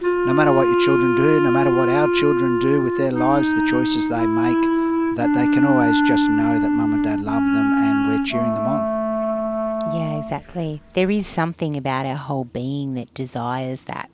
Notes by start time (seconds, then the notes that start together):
0.00 F4
3.11 D#4
4.14 E4
5.18 D4
7.25 C#4
8.28 A3